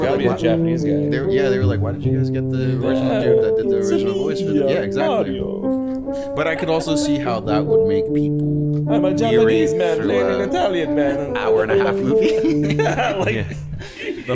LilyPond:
\new Staff \with { instrumentName = "tuba" } { \time 4/4 \tempo 4 = 149 g8 fis8 e4 d4 g4 | g,4 c2 c'4 | a4 g2.~ | g2 c'4 cis'4~ |
cis'4 d'4 fis8 d8 a4 | d2 d'4 a4~ | a4 b4 cis'4 d'8 cis'8 | b8 a8 g4 a4 d4 | }